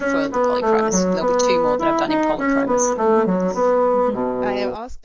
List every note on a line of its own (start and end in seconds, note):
0.00 0.28 C#4
0.32 0.61 B3
0.61 0.91 A3
0.91 1.19 F#3
1.19 1.78 B3
1.78 2.07 E4
2.07 2.37 D#4
2.38 2.66 C#4
2.66 2.96 B3
2.97 3.25 A3
3.25 3.54 F#3
3.54 4.13 B3
4.13 4.72 B2